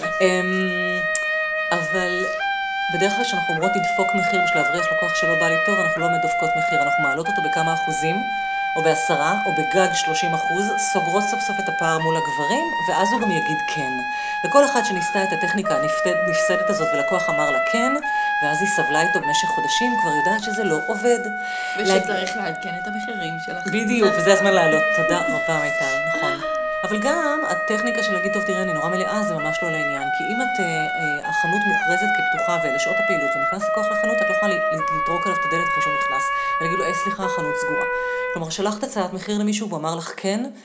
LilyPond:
\new Staff \with { instrumentName = "trumpet" } { \time 4/4 \tempo 4 = 50 dis''2 g''4 f''4 | dis''4 f''4 g''2~ | g''2 ais''4 gis''4~ | gis''4 dis''4 e''4 gis''4 |
a''4 fis''2. | dis''4 e''4 dis''2~ | dis''8 e''8 fis''4 gis''8 fis''8 e''4 | dis''4 cis''2 b'4 | }